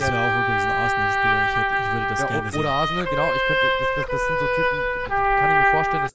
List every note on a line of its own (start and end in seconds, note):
0.00 2.52 G4
2.52 3.03 D#5
3.04 4.06 C5
4.08 5.09 B4
5.09 6.09 G4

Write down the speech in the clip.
der. Das wäre auch übrigens ein Arsenal-Spieler. Ich hätte, ich würde das ja, gerne sehen. Oder Arsenal, genau. Ich könnte, das, das, das sind so Typen, die, die kann ich mir vorstellen, dass